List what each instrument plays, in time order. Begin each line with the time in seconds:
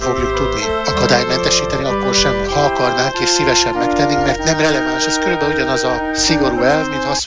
0.00 bassoon C4, clarinet G4, oboe C5, flute E5
0.32 bassoon B3
0.60 bassoon A3, clarinet A4
0.92 bassoon G3
1.25 bassoon F3, flute D5
1.85 bassoon G3, clarinet G4, oboe B4
2.49 bassoon E4, oboe C5, flute G5
3.12 clarinet F4, bassoon F4, flute A5
3.73 bassoon D4, oboe A#4, flute F5
4.37 bassoon D#4, clarinet D#4, flute G5
4.98 bassoon D#3
5.94 bassoon D#4
6.26 bassoon D4
6.54 bassoon C4, oboe C5
6.90 flute G#5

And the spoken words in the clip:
fogjuk tudni akadálymentesíteni, akkor sem, ha akarnánk és szívesen megtennénk, mert nem releváns. Ez körülbelül ugyanaz a szigorú elv, mint ha azt